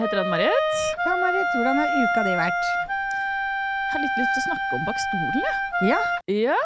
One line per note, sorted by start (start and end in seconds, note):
0.00 0.95 D#5
0.96 2.86 F5
2.87 5.71 G5
5.71 6.19 F5